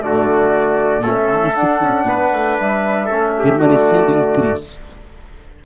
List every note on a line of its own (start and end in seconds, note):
0.00 1.03 D3
0.00 1.03 A3
0.00 1.01 F#4
0.00 1.04 D5
1.01 1.55 A3
1.01 1.54 C#4
1.01 2.04 A4
1.01 1.55 E5
1.54 3.08 D4
1.54 1.81 D4
1.54 2.58 F#5
1.81 2.04 C#4
2.04 2.30 B3
2.04 3.05 B4
2.32 2.58 A3
2.59 3.10 G3
2.59 3.61 E5
3.05 3.59 C#4
3.05 3.31 A4
3.11 3.62 A3
3.38 3.58 G4
3.58 4.64 D3
3.58 4.61 A3
3.58 4.60 F#4
3.58 4.63 D5